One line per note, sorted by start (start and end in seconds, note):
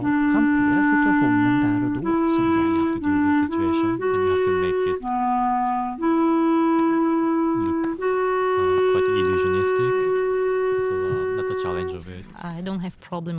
0.00 2.00 D4
2.02 3.00 E4
3.00 3.47 D4
3.47 3.97 E4
3.98 4.98 F#4
4.99 5.98 B3
5.98 7.98 E4
7.98 11.98 F#4